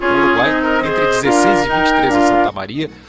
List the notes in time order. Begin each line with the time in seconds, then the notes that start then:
0.00 C#4 F4 G#4 C#5
0.40 C4 D#4 D#5
0.62 A#4
0.83 G#4 C5
1.23 D4 F4 A#4 F5
1.66 D#4 G5
2.07 D4 F4 F5